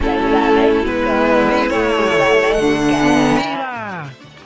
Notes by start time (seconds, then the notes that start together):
0.00 A3 C#4 E4 A4
0.84 G#3 B3 B4
1.69 A3 C#5
2.53 D3 D4 F#5
3.01 B3